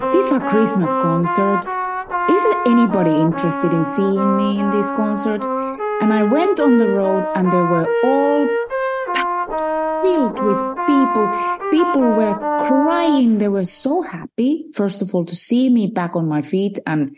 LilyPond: \new Staff \with { instrumentName = "trombone" } { \time 4/4 \tempo 4 = 145 c'4 cis'4 c'4 f'4 | fis'4 f'2 dis'4 | cis'2 c'4 cis'4~ | cis'4 c'4 gis'2 |
ais'4 dis'4 f'4 ais'4~ | ais'4 c''4 f'4 dis'4~ | dis'4 c'4 f'2 | g'8 f'8 dis'4 d'2 | }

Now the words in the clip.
These are Christmas concerts. Is anybody interested in seeing me in these concerts? And I went on the road and they were all filled with people. People were crying. They were so happy, first of all, to see me back on my feet and